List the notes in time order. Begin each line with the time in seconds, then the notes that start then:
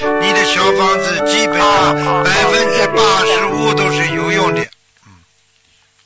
0.00 D4 F#4 A4 D5
0.57 G3 G4 B4
0.84 C#5 E5
1.14 D4 A4 D5 F#5
1.77 D3
2.04 C5
2.32 G#3 E4 B4 E5
2.64 D5
2.90 A3 A4 C#5
3.49 D3 F#4 B4
4.07 E3 E4 G#4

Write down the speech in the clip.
你的小房子基本上百分之八十五都是有用的。哦，